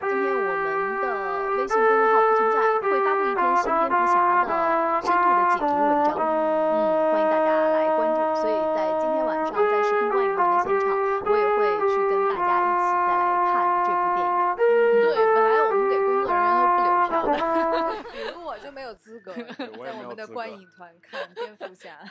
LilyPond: \new Staff \with { instrumentName = "trombone" } { \time 4/4 \tempo 4 = 107 g'2. a'4~ | a'4 g'4 f'8 e'8 f'4 | e'4 f'4 d'4 dis'4~ | dis'1~ |
dis'4 gis'4 g'8 f'8 g'4 | gis'4 g'4 f'2~ | f'2 ais'4 a'4 | g'4 f'4. e'16 d'16 e'4 | }